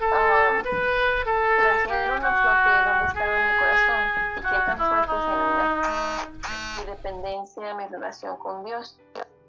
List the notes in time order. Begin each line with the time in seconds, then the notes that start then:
0.00 A4
0.65 B4
1.25 A4
1.89 G4
2.21 F#4
3.14 G#4
4.43 F#4
4.78 E4
5.06 D#4